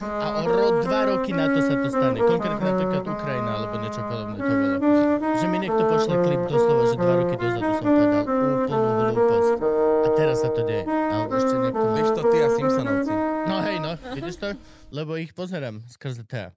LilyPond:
\new Staff \with { instrumentName = "bassoon" } { \time 4/4 \tempo 4 = 138 gis4 ais4 c'4 cis'4~ | cis'8 c'8 ais8 gis8 fis4 gis4~ | gis2 cis'4 d'4 | dis'4 a4 f4 ais4 |
f4 f'8 dis'8 d'4 c'4 | a4 ais4 dis2~ | dis4 dis'4 c'4 a4 | ais4 c'8 cis'8 dis'2 | }